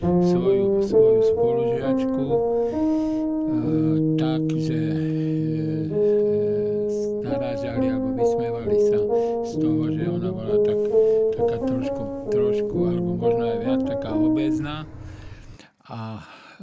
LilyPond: \new Staff \with { instrumentName = "tuba" } { \time 4/4 \tempo 4 = 132 f4 g4 a4 ais4 | c'4 ais4 dis'2 | dis1~ | dis4 gis2. |
cis'4 c'4 ais4 gis4 | ais4 dis4 f8 fis8 gis4 | a4 ais8 c'8 cis'4 gis4 | f4 ais4 c'8 cis'8 dis'4 | }